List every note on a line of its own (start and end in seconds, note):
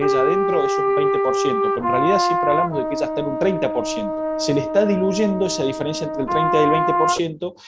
0.00 1.79 G4
1.82 2.69 F4
2.69 6.27 D#4
6.27 7.16 F4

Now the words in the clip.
ella adentro, es un 20%, pero en realidad siempre hablamos de que ella está en un 30%. Se le está diluyendo esa diferencia entre el 30 y el 20%